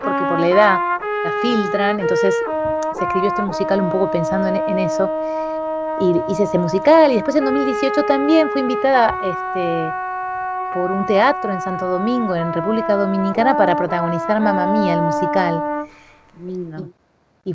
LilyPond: \new Staff \with { instrumentName = "trombone" } { \time 4/4 \tempo 4 = 121 cis'4 f'4 gis'2 | ais'4 dis'4 f'4 dis'4~ | dis'1~ | dis'2. gis'4~ |
gis'2 fis'2~ | fis'1~ | fis'4 e'2 d'4 | e'4 d'2. | }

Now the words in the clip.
Porque por la edad la filtran, entonces se escribió este musical un poco pensando en, en eso. Y hice ese musical y después en 2018 también fui invitada este, por un teatro en Santo Domingo, en República Dominicana, para protagonizar Mamá Mía, el musical. Y,